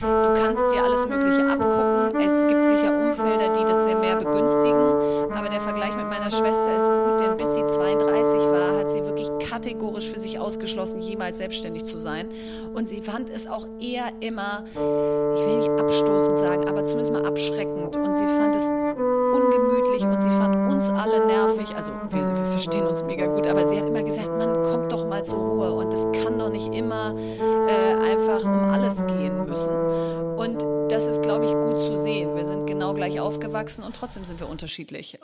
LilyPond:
\new Staff \with { instrumentName = "bassoon" } { \time 4/4 \tempo 4 = 57 a8 b8 cis'8 a8 d'4 a4 | d4 gis4 a4 d4~ | d4 a2.~ | a2 d2~ |
d4 d'4 b4 g4 | a8 gis8 fis8 e8 d4 e4 | a,2 a4 g8 fis8 | e4 d2. | }